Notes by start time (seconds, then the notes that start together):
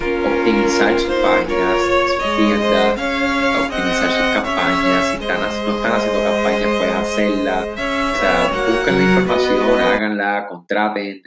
0.00 A#3 C#4 F4 A#4
1.07 D#4 C5
1.46 F4 A#4 C#5
1.84 C#5
2.19 G#3 G#4 D#5
2.60 C5
2.96 C#4 C#5 F5
3.69 C4 D#5 F#5
4.43 C#4 C#5 E5
5.19 G#3 C5 D#5
7.76 C#4 C#5 E5
8.17 B3
8.50 A#3 F#4 F#5
8.84 F#3 A#4
9.26 B3 B4 D#5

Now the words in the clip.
optimizar sus páginas, sus tiendas, optimizar sus campañas. Si están, no están haciendo campañas, pues hacerla. O sea, buscan la información, háganla, contraten.